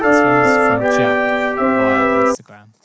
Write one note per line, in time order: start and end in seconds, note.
0.00 0.42 D4
0.00 0.78 A4
0.00 1.58 D5
0.00 0.81 F5
0.43 0.80 C4
0.79 1.58 B3
0.79 2.35 G4
0.79 1.56 G5
1.56 2.35 C4
1.56 1.98 C5
1.56 2.34 E5
1.98 2.35 B4